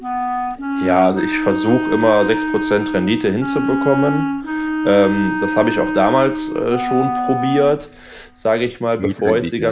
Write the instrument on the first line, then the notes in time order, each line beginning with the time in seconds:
clarinet
0.00 B3
0.58 C#4
1.13 D#4
3.37 C#4
4.43 D#4
6.67 B3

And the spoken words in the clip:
Ja, also ich versuche immer 6% Rendite hinzubekommen. Ähm, das habe ich auch damals äh, schon probiert, sage ich mal, bevor jetzt die ne?